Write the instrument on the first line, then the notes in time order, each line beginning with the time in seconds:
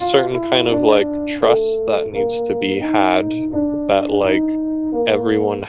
tuba
0.00 F4
0.33 E4
0.71 D4
1.41 A3
2.14 A#3
2.79 D#4
3.52 D4
4.24 D#4
4.92 A#3